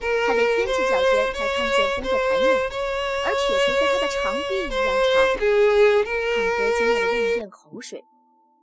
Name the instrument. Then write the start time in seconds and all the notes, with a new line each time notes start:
violin
0.00 A#4
0.66 C5
1.33 C#5
2.03 C5
2.70 C#5
4.69 C5
5.39 G#4
6.05 A#4